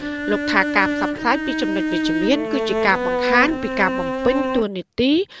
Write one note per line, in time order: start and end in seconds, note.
0.00 1.15 D4
1.17 2.32 D#4
2.32 2.90 A3
2.90 3.47 B3
3.49 4.63 C4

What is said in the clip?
លោកថាការផ្សព្វផ្សាយពីចំណុចវិជ្ជមាន គឺជាការបង្ហាញពីការបំពេញតួនាទី